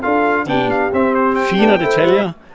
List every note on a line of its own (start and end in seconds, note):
0.00 0.46 D4
0.00 0.46 F4
0.00 0.44 A4
0.00 0.45 F5
0.46 0.91 B3
0.46 0.91 D4
0.46 1.81 G4
0.46 0.69 G5
0.69 0.91 F5
0.92 1.57 C4
0.92 1.58 C4
0.92 1.14 E5
1.14 1.35 C5
1.35 2.01 G5
1.57 1.81 B3
1.57 1.79 D4
1.80 2.01 A3
1.80 2.23 E4
1.80 2.23 C5
2.01 2.23 G3
2.01 2.13 F#5
2.15 2.23 E5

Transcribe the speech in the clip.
de finere detaljer